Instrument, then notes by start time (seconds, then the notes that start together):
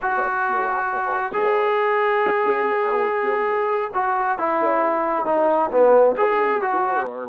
trombone
0.02 F#4
1.33 G#4
3.94 F#4
4.38 E4
5.25 D#4
5.71 B3
6.17 G#4
6.61 F#4